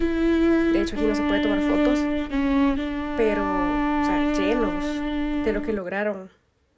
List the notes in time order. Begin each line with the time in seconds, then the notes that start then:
0.00 E4
0.95 D4
2.30 C#4
2.77 D4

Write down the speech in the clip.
De hecho, aquí no se puede tomar fotos, pero, o sea, llenos de lo que lograron